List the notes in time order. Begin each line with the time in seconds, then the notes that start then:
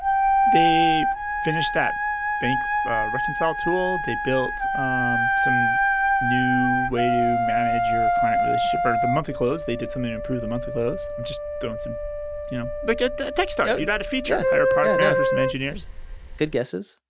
0.00 G5
1.13 G#5
4.59 G5
6.95 F5
9.20 D5
14.40 C5